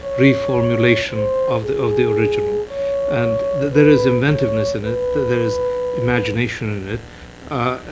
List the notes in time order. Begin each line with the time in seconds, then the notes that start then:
0.00 C#5
1.08 C5
1.60 G#4
2.67 C#5
3.71 B4
4.25 C#5
4.82 B4